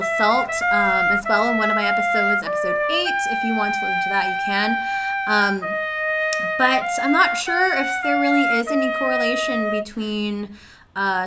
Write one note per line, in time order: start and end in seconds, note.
0.00 0.30 E5
0.30 0.45 F5
0.48 0.60 E5
0.60 1.21 F5
1.24 1.81 E5
1.81 2.42 F5
2.45 3.04 D5
3.04 5.61 G5
5.61 6.80 D#5
6.80 7.41 F5
7.45 8.02 F#5
8.02 8.63 F5
8.66 9.87 D#5